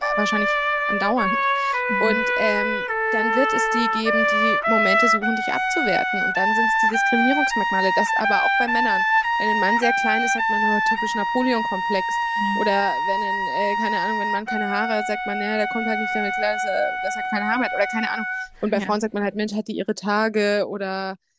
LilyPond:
\new Staff \with { instrumentName = "trumpet" } { \time 4/4 \tempo 4 = 104 d''2 cis''4 b'4~ | b'4 a'2 d''4 | e''4 fis''2 a''4 | g''4 ais''4 a''16 g''8. a''4 |
ais''4 g''4 a''4 ais''4~ | ais''1~ | ais''4 fis''2.~ | fis''1 | }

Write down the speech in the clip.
wahrscheinlich andauernd. Mhm. Und ähm, dann wird es die geben, die Momente suchen, dich abzuwerten. Und dann sind es die Diskriminierungsmerkmale. Das aber auch bei Männern. Wenn ein Mann sehr klein ist, sagt man, oh, typisch Napoleon-Komplex. Ja. Oder wenn ein, äh, keine Ahnung, wenn ein Mann keine Haare hat, sagt man, naja, der kommt halt nicht damit klar, dass er, dass er keine Haare hat. Oder keine Ahnung. Und bei ja. Frauen sagt man halt, Mensch, hat die ihre Tage oder